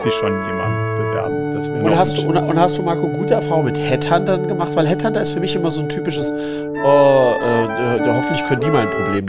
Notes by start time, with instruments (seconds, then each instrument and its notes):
0.00 tuba A3, trombone E4, horn A4, trumpet C#5
0.62 tuba A2
1.22 tuba D3, trombone D4, trumpet F#5
6.18 tuba D4
6.74 tuba C#4, trombone E4, trumpet A5
7.05 trombone D4
7.38 trombone E4
7.68 trumpet G5
7.95 tuba D4, trombone D4, trumpet F#5
8.56 tuba A3, trombone C#4, trumpet E5
8.89 horn G4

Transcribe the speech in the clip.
sich schon jemand bewerben. Das und, hast du, und, und, hast du, Marco, gute Erfahrungen mit Headhuntern gemacht? Weil Headhunter ist für mich immer so ein typisches, oh, äh, äh, hoffentlich können die mal ein Problem